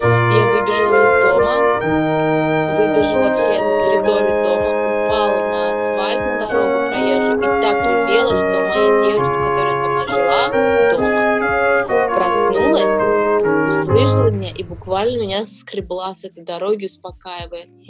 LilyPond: <<
  \new Staff \with { instrumentName = "trumpet" } { \time 4/4 \tempo 4 = 134 d''4. dis''8 f''4 d''4 | g''2.~ g''8 gis''8 | ais''4 gis''2.~ | gis''2~ gis''8 fis''4.~ |
fis''8 f''2 dis''4.~ | dis''8 cis''2 f''4 g''8~ | g''8 gis''4 f''4 dis''8 cis''4 | dis''8 cis''8 c''4 ais'4 gis'4 | }
  \new Staff \with { instrumentName = "horn" } { \time 4/4 ais'2 c''4 ais'4~ | ais'2. c''4 | cis''4 c''2.~ | c''2~ c''8 cis''4 gis'8~ |
gis'4. ais'2 gis'8~ | gis'2~ gis'8 cis''4.~ | cis''8 dis''4 cis''4 c''8 ais'4~ | ais'4. gis'4 g'8 dis'4 | }
  \new Staff \with { instrumentName = "trombone" } { \time 4/4 f'1 | dis'1~ | dis'1~ | dis'2~ dis'8 cis'4 dis'8~ |
dis'8 cis'2. c'8~ | c'8 f'2 gis'4 ais'8~ | ais'8 gis'2 fis'8 f'4 | dis'2 cis'4 c'4 | }
  \new Staff \with { instrumentName = "tuba" } { \time 4/4 ais,4 ais4 a4 ais4 | dis2 dis'8 d'8 c'8 ais8 | gis8 g8 gis2.~ | gis2~ gis8 ais4 c'8~ |
c'8 cis'4 ais4 fis4 gis8~ | gis8 cis2 cis'4 c'8 | ais8 c'4 cis'4 ais4 gis8 | g4 gis4 dis4 gis,4 | }
>>